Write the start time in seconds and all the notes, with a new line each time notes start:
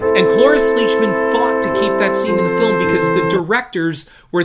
0.00 A3 C4 E4 A4
1.71 G3
2.26 F3 A4 C5
2.83 E3